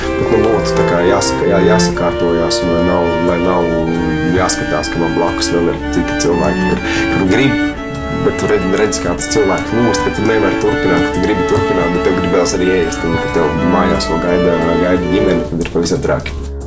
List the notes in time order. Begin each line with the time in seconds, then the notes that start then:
0.00 C3 E4 G4 C5
0.24 D3 F4
0.49 E3 G4
0.74 A4
0.96 C3 F4 A#4
1.21 E4
1.43 F3 F4 A4
1.93 A#2 A#4 D5
3.85 D#3 D#4 G5
4.34 D4
4.83 C#4 E4 A4
5.79 D4 F#5
6.03 G5
6.30 F#3 A5
6.42 C#4
6.54 D4
6.77 C#4 E4 G5
7.24 D4 F#5
7.75 A3 C#4 E5
9.18 D4 F#5
9.44 C#4
9.68 B3 B4 G5
10.13 C#4 E4 A4
10.65 D4 F#5
11.10 A3 C#4 E5
12.54 D4 F#5
12.82 C#4
13.06 B3 B4
13.31 A3
13.57 G3 E5
14.01 A3 A4
14.27 D5
14.51 C#4 E5
15.00 D3 F#4 D5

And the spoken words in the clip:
bet nu, būtu jāsaka, jā, jāsakārtojas, lai nav, lai nav jāskatās, ka man blakus vēl ir citi cilvēki, kur, kur grib. Bet tu redzi, redz, kā tas cilvēks lūst, ka tu nevari turpināt, ka tu gribi turpināt, bet tev gribēs arī ēst, un ka tev mājās vēl gaida, gaida ģimene, tad ir pavisam traki.